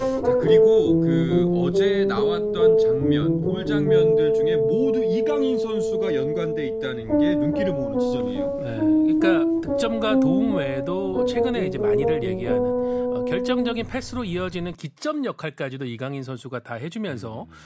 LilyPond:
\new Staff \with { instrumentName = "tuba" } { \time 4/4 \tempo 4 = 140 c'8 b8 a4 e4 f4 | g4 gis4 a4 d8 e8 | fis8 d8 a2.~ | a1~ |
a8 d'4 cis'4 b4 cis'8~ | cis'8 dis'4 e'4 cis'4 c'8~ | c'8 cis'4. b8 ais8 fis8 gis8 | ais8 fis8 b2. | }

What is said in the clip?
자 그리고 그 어제 나왔던 장면, 골 장면들 중에 모두 이강인 선수가 연관돼 있다는 게 눈길을 모으는 지점이에요. 네, 그러니까 득점과 도움 외에도 최근에 이제 많이들 얘기하는 어, 결정적인 패스로 이어지는 기점 역할까지도 이강인 선수가 다 해주면서 음.